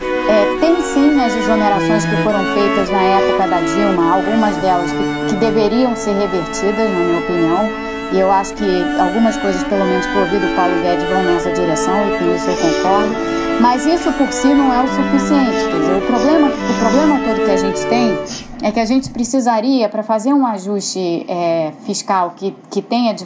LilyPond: <<
  \new Staff \with { instrumentName = "violin" } { \time 4/4 \tempo 4 = 105 b'4 fis''2 gis''4 | fis''8 e''8 d''4 e''4 fis''4~ | fis''2 e''2~ | e''2. fis''4~ |
fis''4 g''2 fis''4 | e''2 d''4 e''4 | fis''2 e''2 | d''4 e''2 d''4 | }
  \new Staff \with { instrumentName = "violin" } { \time 4/4 fis'2 b'2 | cis''4 b'4 a'2~ | a'1~ | a'1~ |
a'4 b'4 a'2~ | a'1~ | a'4 b'2 a'8 g'8 | fis'4 b'4 a'2 | }
  \new Staff \with { instrumentName = "viola" } { \time 4/4 dis'4 cis'4 dis'4 e'8 dis'8 | cis'4 fis'4 e'4 d'4~ | d'2 cis'2~ | cis'2. d'4~ |
d'2 e'4 d'4 | cis'2 fis'4 e'4 | d'2. cis'4 | d'2 cis'4 fis'4 | }
  \new Staff \with { instrumentName = "cello" } { \time 4/4 b4 ais4 b4 e4 | a4 b4 cis'4 d'4 | d2 a2~ | a2. d'4 |
cis'4 b4 cis'4 d'4 | a2 d'4 cis'4 | d'8 cis'8 b8 a8 g4 a4 | b8 a8 g4 a4 d4 | }
>>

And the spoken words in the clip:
É, tem sim as desonerações que foram feitas na época da Dilma, algumas delas que, que deveriam ser revertidas, na minha opinião, e eu acho que algumas coisas, pelo menos que eu ouvi do Paulo Guedes, vão nessa direção, e com isso eu concordo. Mas isso por si não é o suficiente. Quer dizer, o problema, o problema todo que a gente tem é que a gente precisaria, para fazer um ajuste é, fiscal que, que tenha de